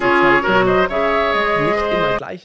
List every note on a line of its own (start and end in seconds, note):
0.00 0.43 C#4
0.00 0.42 F4
0.00 0.42 G#4
0.00 0.65 C#5
0.42 0.89 F#3
0.42 0.86 F#4
0.42 0.64 A#4
0.65 0.88 C5
0.65 0.87 D#5
0.88 1.33 C#3
0.88 2.19 G#4
0.88 1.75 C#5
0.88 1.33 E5
1.33 2.19 G#3
1.33 2.19 D#5
1.75 2.19 C5